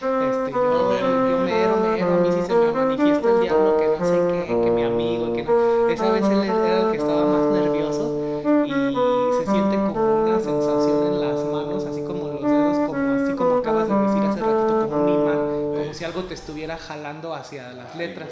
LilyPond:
\new Staff \with { instrumentName = "bassoon" } { \time 4/4 \tempo 4 = 121 c'4 b4 c'4 a4 | f4 ais8 c'8 d'8 ais8 dis4 | f4 ais,2 ais4 | a8 g8 a4 d2~ |
d4 d'8 cis'8 b4 g4 | a4 d2.~ | d4 d'4 cis'4 b8 a8 | g4 a4 d2 | }